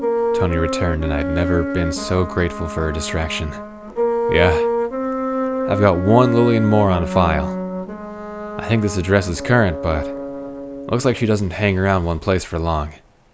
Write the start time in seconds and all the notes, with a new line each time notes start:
0.00 A#3
0.47 C4
0.99 C#4
1.95 G#3
3.95 A#3
4.89 C4
5.89 C#4
6.88 F#3
7.86 G#3
9.33 C#3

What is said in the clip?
Tony returned, and I'd never been so grateful for a distraction. Yeah. I've got one Lillian Moore on file. I think this address is current, but looks like she doesn't hang around one place for long.